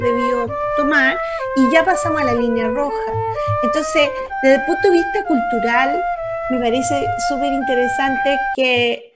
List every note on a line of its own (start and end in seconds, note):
0.00 0.47 C5
0.48 0.92 D5
0.92 1.38 E5
1.38 1.86 C5
1.90 2.37 D5
2.37 2.84 B4
2.87 3.35 A4
3.35 3.80 D5
3.80 4.03 D#5
4.03 4.27 C5
4.29 5.24 G5
5.24 6.16 F5
6.16 6.64 E5
6.67 7.60 F5
7.60 8.55 G5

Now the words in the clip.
debió tomar, y ya pasamos a la línea roja. Entonces, desde el punto de vista cultural, me parece súper interesante que,